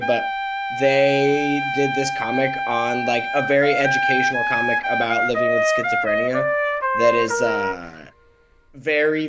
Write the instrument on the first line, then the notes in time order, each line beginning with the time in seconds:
trumpet
0.00 G5
3.60 F5
3.84 G5
4.32 G#5
4.83 G5
5.08 F5
5.34 D#5
5.83 F5
6.05 D#5
6.33 D5
6.81 C5
7.29 A#4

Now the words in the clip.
but they did this comic on like a very educational comic about living with schizophrenia that is uh very